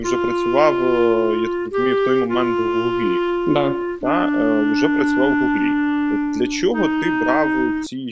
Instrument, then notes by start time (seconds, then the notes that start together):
clarinet
0.02 F4
1.71 G4
2.27 F4
4.01 D4
6.71 D#4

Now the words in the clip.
вже працював, я так розумію, в той момент в Гуглі. Да. Та? Вже працював в Гуглі. От Для чого ти брав ці